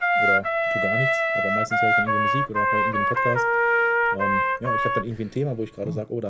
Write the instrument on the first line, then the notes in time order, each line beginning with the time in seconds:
trumpet
0.00 F5
0.43 E5
1.70 F5
2.06 C#5
2.54 C5
2.92 C#5
3.15 C5
3.35 A#4
4.18 C5
4.64 C#5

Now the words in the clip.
oder tu gar nichts, aber meistens höre ich dann irgendwie Musik oder höre irgendwie einen Podcast. Ähm, ja, ich habe dann irgendwie ein Thema, wo ich gerade oh, sage, oh, da